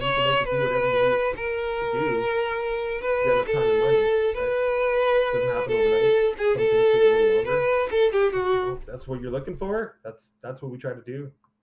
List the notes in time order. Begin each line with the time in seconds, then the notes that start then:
0.00 C#5
0.44 B4
1.36 A#4
3.01 B4
3.46 A4
4.34 B4
5.67 A4
6.37 G#4
6.57 A4
7.44 B4
7.91 A4
8.12 G4
8.33 F#4